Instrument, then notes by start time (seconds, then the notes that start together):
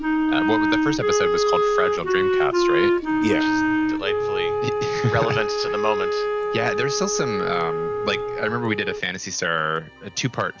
clarinet
0.00 D#4
0.99 G#4
2.03 F#4
2.50 F4
3.02 D#4
3.98 G#4